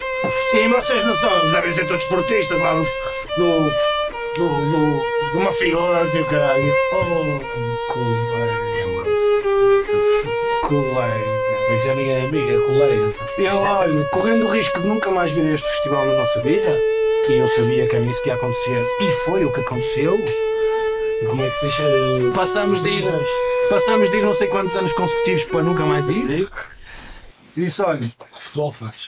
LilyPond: \new Staff \with { instrumentName = "violin" } { \time 4/4 \tempo 4 = 73 c''4 d''4 c''2 | d''4 ais'2 c''4~ | c''4 ais'2 gis'8 g'8 | gis'8 ais'8 c''2 gis'4 |
cis''2. d''4 | a'2 b'2 | a'2 d''4 fis'4 | b'2 ais'4 fis'4 | }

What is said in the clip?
Sim, vocês não são, devem ser todos portistas lá do. do do, do, mafioso e o caralho. Oh, colega, Lembrou-se. colega. É que já ninguém é amigo, é colega. Eu, olha, correndo o risco de nunca mais vir a este festival na nossa vida, e eu sabia que era isso que ia acontecer, e foi o que aconteceu, como é que se passamos de ir, passamos de ir não sei quantos anos consecutivos para nunca mais ir. E disse, olha, Futebol faz.